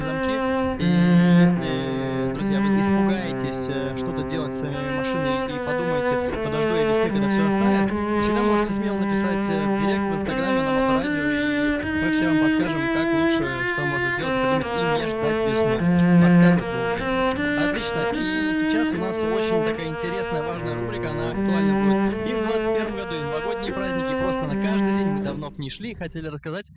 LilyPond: \new Staff \with { instrumentName = "cello" } { \time 4/4 \tempo 4 = 76 c'4 f4 c4 g4 | c2 c'4 b4 | a4 g4 gis4 g4~ | g4 c'4 d'4 dis'4 |
e'4 f'4 c'8 ais8 a4 | f4 ais8 c'8 d'8 ais8 dis'4 | a4 ais4 ais,4 g4 | a4 ais4 c'4 g4 | }